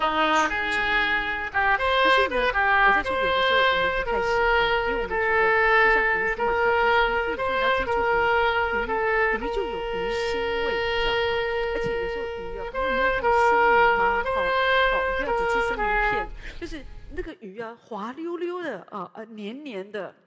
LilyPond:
\new Staff \with { instrumentName = "oboe" } { \time 4/4 \tempo 4 = 118 dis'4 gis'2 g'8 c''8~ | c''8 b'8 g'4 c''2 | ais'2 a'2~ | a'8 ais'2 c''4 ais'8~ |
ais'4. a'4 ais'4.~ | ais'1~ | ais'4 c''4 ais'2 | c''2 ais'4 gis'4 | }